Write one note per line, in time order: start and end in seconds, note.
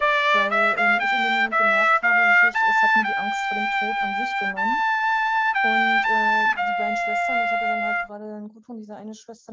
0.00 0.50 D5
0.50 0.75 E5
0.77 0.99 F5
0.99 1.50 G5
1.51 2.01 E5
2.02 2.52 F5
2.53 3.04 A5
3.04 4.55 G5
4.56 5.54 A5
5.54 6.04 G5
6.04 6.54 A5
6.56 8.08 F5